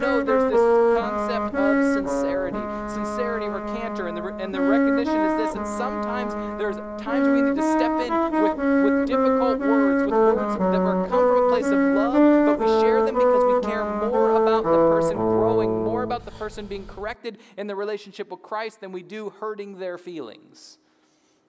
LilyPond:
\new Staff \with { instrumentName = "bassoon" } { \time 4/4 \tempo 4 = 119 cis'8 c'8 ais4 gis4 cis'4 | cis4 gis2.~ | gis4 cis'4 dis'4 gis4~ | gis2 cis'4 dis'4 |
e'8 dis'8 cis'4 c'4 cis'4 | a8 gis8 fis4 b4 cis'4 | d'4 a4 b4 gis4 | a4 e4 a,2 | }